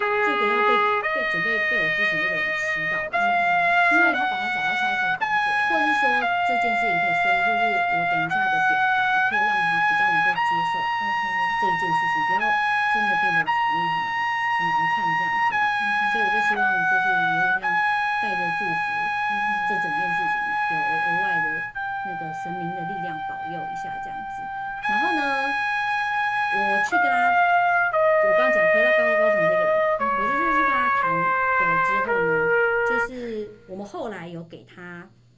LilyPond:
\new Staff \with { instrumentName = "trumpet" } { \time 4/4 \tempo 4 = 58 gis'4 dis''2 f''4 | fis''4 gis''4 f''2 | fis''4 gis''4 ais''2 | gis''4 ais''2 gis''4 |
fis''4 gis''2.~ | gis''4 g''2. | gis''2 f''4 dis''4~ | dis''4 cis''4 c''4 ais'4 | }